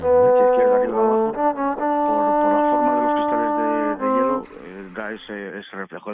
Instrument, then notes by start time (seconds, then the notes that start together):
trombone
0.00 B3
0.89 A3
1.34 D4
1.55 C#4
1.78 D4
3.98 C4